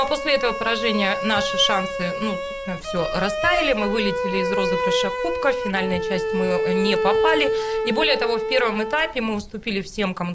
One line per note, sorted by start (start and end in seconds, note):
0.00 2.80 C#5
2.84 3.78 D#5
3.78 5.73 B4
5.73 9.14 A4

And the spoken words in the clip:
а после этого поражения наши шансы, ну, собственно, все растаяли, мы вылетели из розыгрыша Кубка, в финальную часть мы не попали, и более того, в первом этапе мы уступили всем, кому